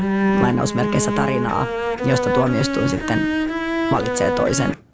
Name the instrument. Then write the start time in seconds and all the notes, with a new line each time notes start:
cello
0.00 G3
0.50 G#3
1.50 A#3
1.98 B3
2.47 C#4
3.00 D#4
3.48 E4
3.96 B3
4.49 C#4